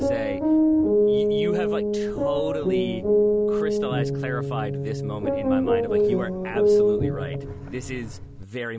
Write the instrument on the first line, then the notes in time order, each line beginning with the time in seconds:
tuba
0.00 C#4
0.40 D#4
0.83 G#3
2.17 C#4
2.63 F#3
3.03 G#3
3.90 C#3
5.24 C#4
5.43 C4
5.67 A#3
5.88 G#3
6.09 F#3
6.54 G#3
6.99 C#3